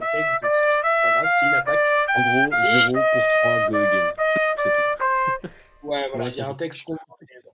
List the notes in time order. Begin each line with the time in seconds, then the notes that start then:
0.00 E5
0.42 D5
0.83 E5
1.23 F5
1.66 D5
2.07 G5
2.50 F5
2.94 D#5
3.72 D5
4.17 D#5
4.56 D5
5.00 C5